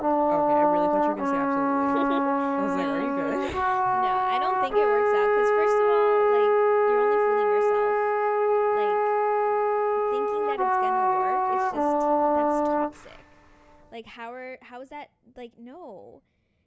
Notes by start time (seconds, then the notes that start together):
0.00 D4
1.16 C#4
3.52 F#4
4.71 G#4
10.57 F#4
11.74 D4